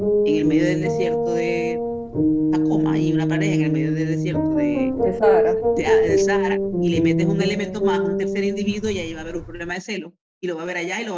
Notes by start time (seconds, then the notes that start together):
0.00 G#3
0.42 D#3
0.83 A#3
2.14 D#3
4.33 D#4
4.54 D4
4.74 C4
4.99 A#3
5.19 A3
5.62 A#3
5.85 A3
6.08 G3
6.72 F3
6.94 E3
7.38 F#3
7.79 G3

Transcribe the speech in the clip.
en el medio del desierto de Tacoma y una pareja en el medio del desierto de, de Sahara. De, ah, Sahara y le metes un elemento más, un tercer individuo y ahí va a haber un problema de celo y lo va a ver allá y lo va